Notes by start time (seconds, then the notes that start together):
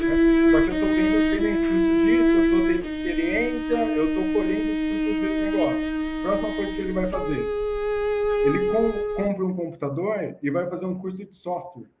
0.00 E4
0.70 D#4
1.38 E4
2.83 D#4
7.13 G#4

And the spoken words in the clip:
Né? Só que eu estou vendo os benefícios disso, eu estou tendo experiência, eu estou colhendo os frutos desse negócio. Próxima coisa que ele vai fazer: ele com, compra um computador e vai fazer um curso de software.